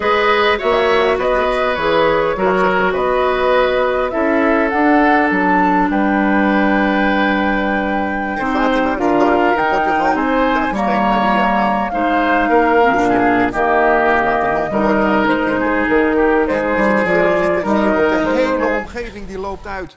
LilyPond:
<<
  \new Staff \with { instrumentName = "flute" } { \time 4/4 \tempo 4 = 102 dis''4 e''4 dis''4 cis''4~ | cis''4 dis''2 e''4 | fis''4 a''4 g''2~ | g''2.~ g''16 f''8.~ |
f''16 g''4 gis''4 ais''4.~ ais''16~ | ais''16 f''2~ f''8. dis''4~ | dis''2 c''4 ais'4 | c''4 d''4 dis''4 c''4 | }
  \new Staff \with { instrumentName = "oboe" } { \time 4/4 b'4 cis''4 b'2 | ais'4 b'2 a'4~ | a'2 b'2~ | b'2~ b'16 c''4 ais'8.~ |
ais'4~ ais'16 c''4 cis''4.~ cis''16~ | cis''16 c''4 ais'4 gis'8. g'4~ | g'4 ais'4. gis'4 g'8 | gis'2 ais'4. gis'8 | }
  \new Staff \with { instrumentName = "clarinet" } { \time 4/4 gis'4 fis'2 gis'4 | fis'2. e'4 | d'1~ | d'2~ d'16 dis'4 f'8.~ |
f'16 dis'2 ais4.~ ais16~ | ais16 dis'4. c'16 d'4 ais4~ | ais4 dis'2.~ | dis'4 f'4 dis'2 | }
  \new Staff \with { instrumentName = "bassoon" } { \time 4/4 gis4 ais4 b4 e4 | fis4 b2 cis'4 | d'4 fis4 g2~ | g2~ g16 c'4 d'8.~ |
d'16 dis'4 c'4 g4.~ g16~ | g16 gis4 ais8. ais,4 dis4~ | dis4 g4 gis4 dis4 | gis8 g8 f4 g8 dis8 gis4 | }
>>